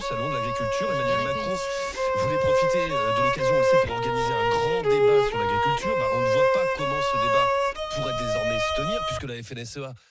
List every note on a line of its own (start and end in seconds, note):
0.00 1.94 C#5
1.95 2.89 C5
2.89 3.37 C#5
3.38 3.87 C5
3.88 4.83 A#4
4.83 5.31 G#4
5.31 5.80 A#4
5.81 6.77 C5
6.77 7.74 C#5
7.75 9.19 D#5